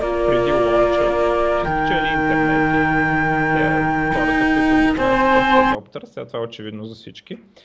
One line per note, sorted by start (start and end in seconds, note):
0.00 1.65 A#3
0.00 1.66 F4
0.00 4.95 A#4
0.00 1.64 D5
1.64 4.12 D#3
1.64 5.75 D#4
1.64 4.92 G5
4.14 4.96 D#4
4.96 5.75 C4
4.96 5.75 C5
4.96 5.75 G#5